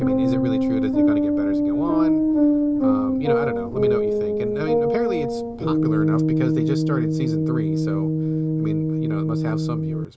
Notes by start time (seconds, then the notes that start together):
0.00 C4
0.93 D4
1.87 D#4
2.34 D4
2.80 C4
3.24 A#3
3.75 G#3
4.65 A#3
5.61 D#3